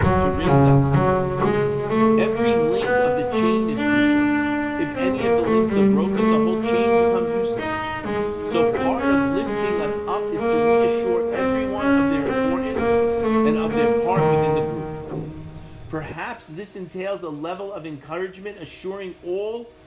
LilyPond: \new Staff \with { instrumentName = "double bass" } { \time 4/4 \tempo 4 = 127 fis4 cis4 fis4 gis4 | a4 ais4 b4 a4 | d'2~ d'8 c'8 ais8 a8 | g4 a4 ais2 |
dis'4 gis4 ais8 c'8 cis'4 | gis2 ais2 | c'4 cis'4 c'4 ais4 | a4 ais4 dis2 | }